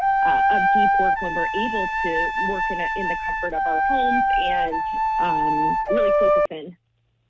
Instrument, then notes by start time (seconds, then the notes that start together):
flute
0.00 G5
1.15 A5
3.51 G5
4.70 A5
5.87 D5